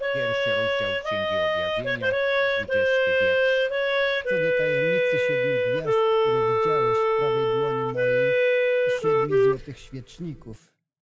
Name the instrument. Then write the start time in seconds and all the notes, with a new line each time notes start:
clarinet
0.00 C#5
1.04 D#5
1.84 C#5
2.01 C5
2.12 C#5
2.68 C5
3.70 C#5
4.24 B4
5.84 A4
7.94 B4
9.01 A4
9.28 G4